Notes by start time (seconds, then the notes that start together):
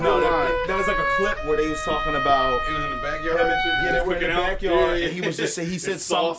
0.00 B4
0.67 C#5
1.35 D#5
3.36 F#5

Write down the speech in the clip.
No, that, there, there was like a clip where they was talking about It was in the backyard and shit. yeah, they were in the backyard, and he was just saying he said It's something.